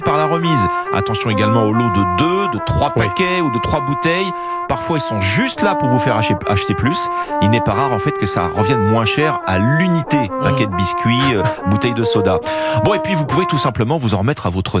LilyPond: \new Staff \with { instrumentName = "trombone" } { \time 4/4 \tempo 4 = 140 g'4 f'4 g'4 c'4 | f'2 e'4 f'4~ | f'2. e'4~ | e'4 d'2 g'4 |
f'4 d'4 g'2 | a'4 g'8 f'8 e'4. d'8 | c'4 f'4. dis'8 cis'4 | ais4 dis'2 f'4 | }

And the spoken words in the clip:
par la remise. Attention également au lot de deux, de trois Oui. paquets ou de trois bouteilles. Parfois, ils sont juste là pour vous faire acheter, acheter plus. Il n'est pas rare, en fait, que ça revienne moins chers à l'unité. Mm. Paquet de biscuits, euh, bouteille de soda. Bon, et puis vous pouvez tout simplement vous en remettre à votre